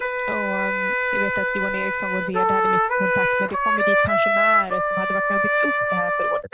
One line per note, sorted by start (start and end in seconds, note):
0.00 2.33 B4
2.34 2.89 A4
2.89 3.47 B4
3.52 3.78 C#5
3.78 4.07 D5
4.07 4.65 E5
4.69 6.43 D5